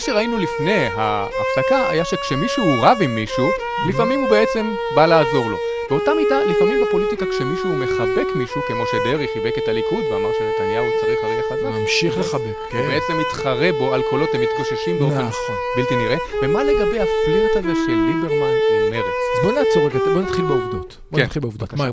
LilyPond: \new Staff \with { instrumentName = "violin" } { \time 4/4 \tempo 4 = 92 ais'2 c''4 cis''4~ | cis''4 c''8 ais'8 c''4 ais'4~ | ais'4 gis'2 fis'4~ | fis'4 b'4 a'2~ |
a'2.~ a'8 b'8~ | b'8 a'2. b'8~ | b'4 gis'4 a'4 e'4 | a'4 b'4 a'8 g'8 fis'4 | }